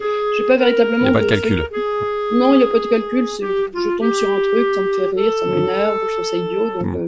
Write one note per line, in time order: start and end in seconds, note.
0.00 0.56 G#4
0.56 1.70 A#4
1.70 3.39 G#4
3.39 3.68 G4
3.73 4.00 F4
4.00 5.14 G4
5.14 6.86 A4